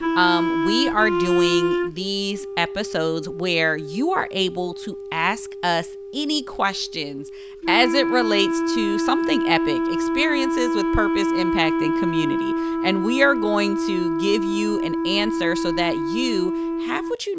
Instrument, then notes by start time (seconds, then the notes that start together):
clarinet
0.00 E4
0.96 F4
1.89 G4
7.62 E4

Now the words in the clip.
um, we are doing these episodes where you are able to ask us any questions as it relates to something epic experiences with purpose, impact, and community. And we are going to give you an answer so that you have what you